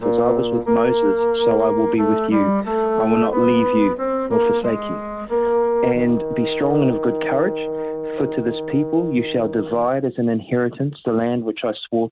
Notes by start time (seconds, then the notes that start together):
0.00 A#2
0.65 A#3
1.97 A3
2.30 G3
2.64 A3
3.30 B3
3.97 C4
4.29 A#3
4.62 G#3
5.28 A#3
5.94 D#3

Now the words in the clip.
As I was with Moses, so I will be with you. I will not leave you nor forsake you. And be strong and of good courage, for to this people you shall divide as an inheritance the land which I swore